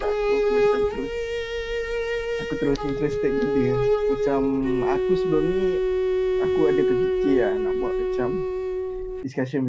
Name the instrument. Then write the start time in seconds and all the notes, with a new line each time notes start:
viola
0.00 G#4
0.91 A#4
2.76 G#4
4.63 F#4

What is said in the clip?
kat aku Aku macam terus Aku terus interested gila Macam aku sebelum ni Aku ada terfikir lah nak buat macam Discussion